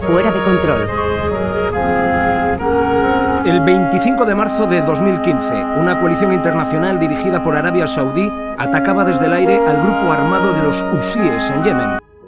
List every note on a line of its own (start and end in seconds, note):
0.00 0.86 F#3
0.00 0.87 A#4
0.00 0.86 C#5
0.00 1.72 D#5
0.87 1.29 G#3
0.87 1.73 G#4
0.87 1.29 C5
1.29 1.71 F#3
1.29 1.71 A#4
1.71 2.60 F3
1.71 2.59 C4
1.71 2.57 G#4
1.71 2.58 F5
2.57 3.01 A#3
2.57 4.28 C#4
2.57 3.41 A#4
2.57 3.44 F#5
3.01 3.44 C4
3.41 4.28 C#4
3.41 9.41 G#4
3.41 4.29 F5
4.28 8.57 G#3
4.28 8.56 C4
4.28 8.58 D#5
8.57 9.00 C#4
8.57 11.14 C#4
8.57 10.29 F5
9.00 9.42 C4
9.42 9.85 A#3
9.42 11.16 A#4
9.86 10.29 G#3
10.29 11.15 F#3
10.29 11.99 D#5
11.14 11.99 G#3
11.14 11.99 C4
11.14 11.59 G#4
11.60 11.99 F#4